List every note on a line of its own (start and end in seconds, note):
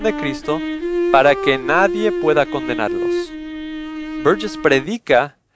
0.00 0.40 D4
0.43 0.80 D#4
0.80 1.21 F4
1.22 1.62 G4
1.62 2.43 F4
2.43 2.84 D#4
2.86 3.26 F4
3.26 4.86 D#4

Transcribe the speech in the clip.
de Cristo para que nadie pueda condenarlos. Burgess predica